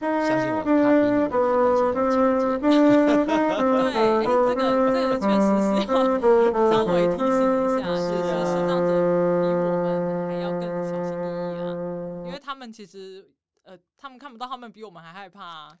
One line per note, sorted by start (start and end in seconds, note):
0.01 0.65 D#4
0.65 1.30 D4
1.30 1.94 B3
1.94 2.59 C4
2.61 3.26 D4
3.26 3.57 D#4
3.57 3.90 C4
3.93 4.24 A3
4.24 4.54 B3
4.54 5.20 C4
5.20 5.85 G3
5.87 6.20 C4
6.21 6.52 A#3
6.52 6.84 A3
6.85 7.17 F3
7.17 7.82 C4
7.82 12.37 F3